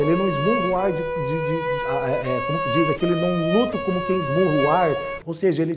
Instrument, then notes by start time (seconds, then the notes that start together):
violin
0.00 C#5
0.78 B4
2.24 C#5
3.00 D#5
3.72 C#5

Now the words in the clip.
ele não esmurra o ar de, de, de é, como que diz, aquele não luta como quem esmurra o ar, ou seja, ele